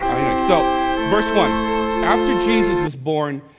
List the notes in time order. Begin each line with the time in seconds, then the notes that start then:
0.00 C4 E4 G4 C5
0.96 A3 A4
1.95 F4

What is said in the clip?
Anyway, so verse 1. After Jesus was born